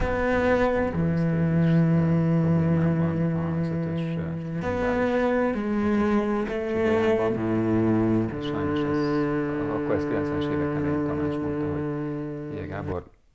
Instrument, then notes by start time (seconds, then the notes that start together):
cello
0.00 B3
0.93 E3
4.62 B3
5.54 G#3
6.48 A3
7.36 A2
8.31 D3